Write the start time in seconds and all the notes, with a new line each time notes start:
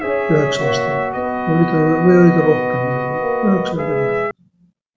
0.00 C#4 G#4 C#5 E5
0.57 A#3 F#4
1.12 B3 B4 D#5
3.20 A#3
3.76 G#3 G#4 E5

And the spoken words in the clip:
üheksa aastaselt. oli ta, või oli ta rohkem üheksa või kümme.